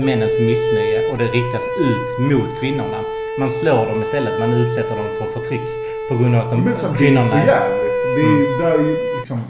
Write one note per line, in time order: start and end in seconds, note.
0.00 1.15 A4
1.16 2.31 B4
2.33 6.94 A4
6.94 9.24 B4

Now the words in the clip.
männens missnöje och det riktas ut mot kvinnorna. Man slår dem istället, man utsätter dem för förtryck på grund av att de, Men så, det är kvinnorna... för jävligt. Det är, mm. det är ju liksom,